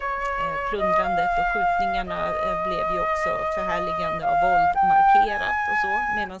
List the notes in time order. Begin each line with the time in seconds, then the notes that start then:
0.00 C#5
0.78 D#5
1.02 F5
2.05 D#5
4.21 F5
4.74 G5
5.25 G#5